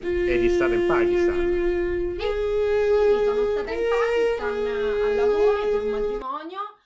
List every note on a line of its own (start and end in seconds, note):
0.03 2.19 F4
2.19 3.66 G#4
3.68 4.38 A#4
4.38 6.21 G#4